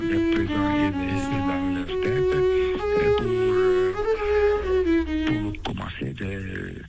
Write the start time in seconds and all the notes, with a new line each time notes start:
0.00 E4
0.47 D4
0.91 C#4
1.88 F#4
2.78 G#4
3.24 F#4
3.94 G#4
4.04 A4
4.16 G#4
4.63 F#4
4.85 E4
5.06 D#4